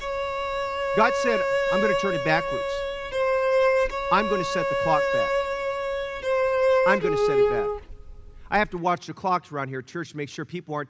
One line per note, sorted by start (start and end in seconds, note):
0.00 3.11 C#5
3.11 3.89 C5
3.89 6.22 C#5
6.22 7.00 C5
7.00 7.78 G#4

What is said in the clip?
God said, I'm going to turn it backwards. I'm going to set the clock back. I'm going to set it back. I have to watch the clocks around here at church to make sure people aren't